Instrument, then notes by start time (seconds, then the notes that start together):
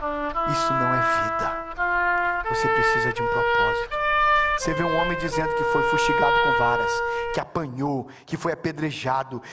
oboe
0.00 D4
0.33 E4
1.77 F4
2.44 A4
3.15 A#4
3.90 D5
4.60 C5
5.31 A#4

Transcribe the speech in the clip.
Isso não é vida. Você precisa de um propósito. Você vê um homem dizendo que foi fustigado com varas, que apanhou, que foi apedrejado,